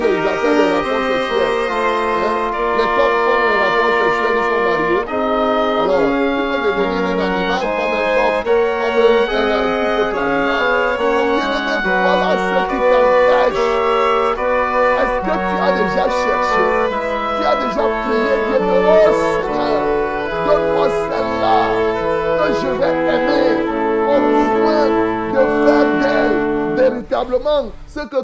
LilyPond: <<
  \new Staff \with { instrumentName = "oboe" } { \time 4/4 \tempo 4 = 71 dis''2. d''4~ | d''2 dis''4 f''4~ | f''8 fis''8 gis''4 fis''2 | f''4 fis''2 d''4 |
e''4 d''4 cis''4 d''4 | e''4 cis''4 d''8 cis''8 b'4~ | b'4 cis''4 b'4 gis'4 | a'2 fis'2 | }
  \new Staff \with { instrumentName = "violin" } { \time 4/4 ais'4 c''2 ais'4~ | ais'2 gis'2 | ais'4 c''4 cis''4 dis''4 | cis''2 b'8 ais'8 b'4 |
cis''4 b'4 ais'4 b'4~ | b'4 a'2. | gis'4 a'4. gis'16 fis'16 e'4~ | e'8 d'8 e'4 d'2 | }
  \new Staff \with { instrumentName = "trombone" } { \time 4/4 g'2 f'2~ | f'2 dis'4 cis'4~ | cis'4 dis'4 ais'4 gis'4~ | gis'4 cis'4 fis'2 |
g'4 fis'2. | e'2 d'8 e'8 fis'4 | e'2. b4 | a1 | }
  \new Staff \with { instrumentName = "bassoon" } { \time 4/4 dis'8 d'8 c'8 ais8 a4 ais4~ | ais2 c'4 cis'4 | fis4 gis4 ais4 c'4 | cis'8 b8 ais8 gis8 fis4 b4 |
ais4 b4 fis4 b8 a8 | gis4 a8 gis8 fis8 e8 d4 | e4 a,4 e4. d8 | cis8 b,8 cis8 a,8 d2 | }
>>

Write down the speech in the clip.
les affaires des rapports sexuels, hein, les coqs font les rapports sexuels, ils sont mariés. Alors, tu peux devenir un animal comme un coq, comme un, tout autre animal. Mon bien-aimé, voilà ce qui t'empêche. Est-ce que tu as déjà cherché? Tu as déjà prié Dieu que, oh Seigneur, donne-moi celle-là que je vais aimer au point de faire d'elle véritablement ce que